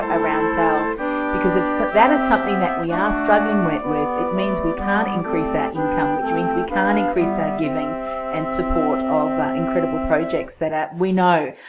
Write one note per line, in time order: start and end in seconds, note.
0.00 0.96 A3
0.00 0.96 E4
0.00 0.95 A4
0.00 0.96 C5
0.96 1.90 B3
0.96 1.91 D4
0.96 2.87 G4
0.96 1.90 D5
1.90 2.86 C4
1.90 2.38 C4
1.90 2.86 E5
2.38 2.86 B3
2.87 3.82 A3
2.87 3.81 D4
2.87 3.82 F#4
2.87 5.72 D5
3.81 4.76 B3
3.81 4.30 B3
3.81 10.49 G4
4.32 4.75 A3
4.75 5.23 G3
4.75 5.22 B3
5.23 5.70 A3
5.23 5.72 C4
5.73 6.21 B3
5.73 6.17 D4
5.73 6.68 G5
6.17 6.67 A3
6.17 6.65 C4
6.67 7.15 B3
6.67 7.14 D4
6.67 7.13 F5
7.13 7.61 G3
7.13 7.61 B3
7.13 10.47 E5
7.61 10.47 C4
7.61 10.49 C4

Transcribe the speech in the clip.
around sales because of that is something that we are struggling with, with. It means we can't increase our income, which means we can't increase our giving and support of uh, incredible projects that are, we know